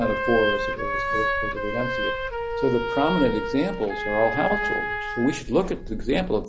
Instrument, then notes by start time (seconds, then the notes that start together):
oboe
0.00 C5
0.77 C#5
1.55 C5
2.31 A#4
3.89 G#4